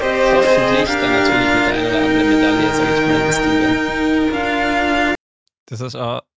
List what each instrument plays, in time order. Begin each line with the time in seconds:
0.00 cello C4 G4, violin C5 D#5
0.46 cello G#4
0.85 cello D4 G4, violin A#4 F5
1.32 cello F4
1.71 cello D#4, violin G5
2.58 cello D#3
3.43 cello D#4
4.30 cello D4 F4, violin F5